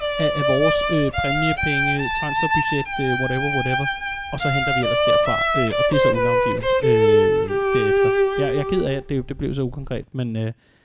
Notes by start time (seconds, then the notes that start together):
0.00 D5
1.13 F5
1.56 G5
1.98 A5
2.85 G5
4.39 F5
4.82 D5
5.25 E5
5.71 D5
5.92 C5
6.14 B4
6.62 C5
6.82 A4
7.47 G4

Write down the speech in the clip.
af, af vores øh, præmiepenge, transferbudget, øh, whatever, whatever. Og så henter vi ellers derfra, øh, og det er så unavngivet øh, derefter. Jeg, jeg er ked af, at det, det blev så ukonkret, men øh,